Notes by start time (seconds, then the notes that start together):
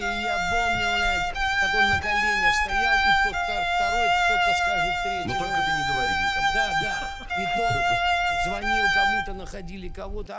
0.00 F5
1.34 G5
2.02 G#5
2.68 G5
3.32 F5
5.27 G5
7.29 F5
8.60 G5